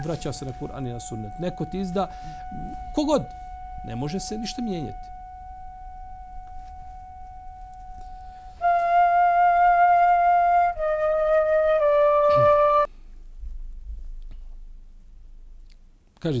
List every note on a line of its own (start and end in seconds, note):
0.00 8.57 F#5
8.60 10.74 F5
10.74 11.80 D#5
11.80 12.85 D5